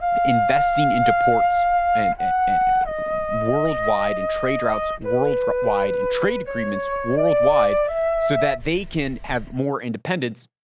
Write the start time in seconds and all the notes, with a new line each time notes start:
0.00 F5
2.16 F#5
2.85 D#5
5.03 B4
6.45 C#5
7.16 D5
7.87 E5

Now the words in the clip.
investing into ports and, and, and uh, worldwide and trade routes worldwide and trade agreements worldwide so that they can have more independence